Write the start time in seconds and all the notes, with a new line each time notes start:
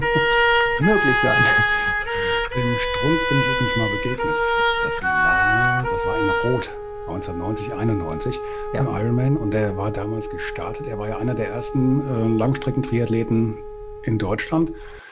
0.01 A#4
0.81 G#4
2.05 A#4
2.50 B4
4.17 A#4
5.01 F#4
5.83 A#4
6.65 G#4